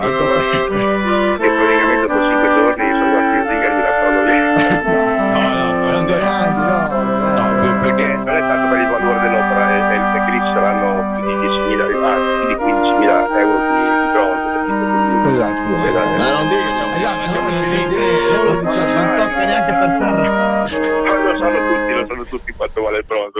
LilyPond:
<<
  \new Staff \with { instrumentName = "flute" } { \time 4/4 \tempo 4 = 87 e''4 d''4 c''4 d''4 | g''4 f''2 e''4 | d''2 c''2 | e''4 d''2.~ |
d''4~ d''16 dis''4 f''4 g''8.~ | g''4~ g''16 ais''4 gis''4.~ gis''16~ | gis''2 cis''4 dis''4 | f''4 dis''4 cis''4 c''4 | }
  \new Staff \with { instrumentName = "oboe" } { \time 4/4 c''4 b'4 a'4 g'4 | a'1~ | a'4 g'8 f'8 e'2 | g'1~ |
g'16 b'4 c''4 ais'4.~ ais'16~ | ais'2~ ais'16 c''4.~ c''16~ | c''2 ais'4 gis'4~ | gis'4 ais'4 gis'8 g'8 gis'4 | }
  \new Staff \with { instrumentName = "clarinet" } { \time 4/4 g'4. f'8 e'4 d'4 | e'4 d'2 c'4~ | c'4 b4 g2 | c'4 b2.~ |
b16 g'2 f'4 dis'8.~ | dis'1~ | dis'4 f'2 dis'4 | cis'4. ais8 dis'2 | }
  \new Staff \with { instrumentName = "bassoon" } { \time 4/4 c'4 g4 a4 b4 | cis'4 d'2 a8 g8 | f4 g4 c2~ | c4 g2.~ |
g4~ g16 c'4 d'4 dis'8.~ | dis'4~ dis'16 g4 gis4.~ gis16~ | gis4 f4 ais4 c'4 | cis'4 g4 dis4 gis4 | }
>>